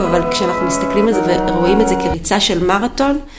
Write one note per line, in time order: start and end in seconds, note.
0.00 1.09 G#3
0.00 0.55 B3
0.00 1.08 B4
0.00 1.07 E5
0.56 1.09 C#4
1.09 2.14 F#3
1.09 1.61 D#4
1.09 2.14 A#4
1.09 2.14 F#5
1.61 2.14 C#4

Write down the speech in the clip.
אבל כשאנחנו מסתכלים על זה ורואים את זה כריצה של מרתון,